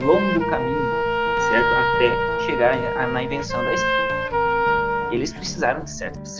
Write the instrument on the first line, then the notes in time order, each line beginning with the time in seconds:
oboe
0.00 C5
0.39 A#4
3.49 C5
4.31 A#4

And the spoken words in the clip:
longo caminho, certo, até chegar na invenção da escrita. Eles precisaram de certo,